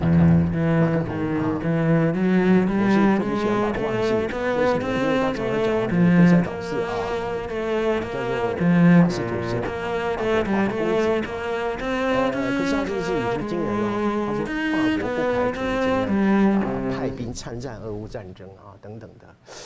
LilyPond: \new Staff \with { instrumentName = "cello" } { \time 4/4 \tempo 4 = 112 e,4 e4 dis4 e4 | fis4 g4 gis4 a4 | b4 c'4 a4 f4 | ais2 a4 ais4 |
f4 ais,4 ais4 a8 g8 | a4 ais4 c'4 cis'4 | ais4 gis2 dis'4 | b4 c'4 g4 c4 | }